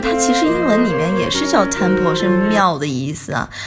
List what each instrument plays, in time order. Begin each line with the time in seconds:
0.00 tuba A3, viola C4, trumpet C5, flute F5
0.43 tuba F3, viola A#3, flute D#5
0.68 viola A3
0.87 viola A#3, tuba A#3, flute C#5
1.32 tuba F#3, viola C#4, trumpet A#4
1.75 tuba D#3, viola F#4, flute C5
2.18 tuba F3, viola F4, trumpet A4
2.41 viola D#4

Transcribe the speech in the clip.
它其实英文里面也是叫 temple，是庙的意思啊。